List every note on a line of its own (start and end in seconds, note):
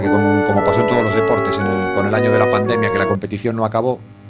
0.00 0.53 D4
0.00 1.07 D4
0.00 0.55 A4
0.00 0.56 F#5
0.55 1.09 G#3
0.55 1.07 B4
0.55 1.59 E5
1.07 1.61 A3
1.07 2.12 C#4
1.07 1.34 A4
1.34 1.57 G4
1.57 2.14 A#3
1.57 2.89 F#4
1.57 2.11 F#5
2.11 2.64 B3
2.11 2.67 B3
2.11 2.64 D#5
2.64 3.15 F#3
2.64 3.15 A#3
2.64 3.15 C#5
2.92 3.15 E4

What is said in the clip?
Que como pasó en todos los deportes, en el- con el año de la pandemia, que la competición no acabó,